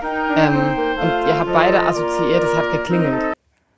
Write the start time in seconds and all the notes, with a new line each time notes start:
0.00 D#4 A#4 G5
0.28 D4
0.52 C4 C5
0.75 A#3
0.95 A3 F4 F5
1.45 F3 A4 D#5
1.93 A#3 A#4 D5
2.86 C4 D#4 D#5
3.11 A4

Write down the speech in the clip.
Ähm, und ihr habt beide assoziiert, es hat geklingelt.